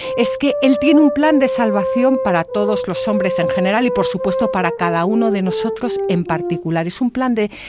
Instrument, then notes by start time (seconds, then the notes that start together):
horn
0.00 C5
0.42 D5
1.21 C5
2.48 B4
2.92 C5
3.75 B4
4.16 C5
4.58 A#4
4.78 A4
5.02 G4
5.43 A4
5.80 G4
6.25 F4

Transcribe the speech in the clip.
es que Él tiene un plan de salvación para todos los hombres en general y por supuesto para cada uno de nosotros en particular. Es un plan de